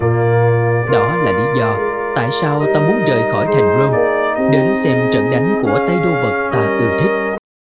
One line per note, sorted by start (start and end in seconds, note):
0.00 0.86 A#2
0.00 0.87 A#3
0.00 0.86 F4
0.00 2.59 D5
0.87 1.74 A#3
0.87 2.59 F4
0.87 3.45 A#4
1.74 2.60 G#3
2.59 3.46 G3
2.59 5.63 D#4
2.59 3.46 D#5
3.45 3.89 G#3
3.45 4.32 G#4
3.45 3.90 C5
3.92 4.36 A#3
3.92 4.35 D5
4.35 5.66 C4
4.35 4.79 G4
4.35 5.65 D#5
4.79 6.52 G#4
5.63 7.37 C#4
5.63 6.51 C#4
5.63 6.50 F5
6.50 7.37 G3
6.50 7.38 A#4
6.50 7.37 D#5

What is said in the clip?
đó là lý do tại sao ta muốn rời khỏi thành rome đến xem trận đánh của tay đô vật ta ưa thích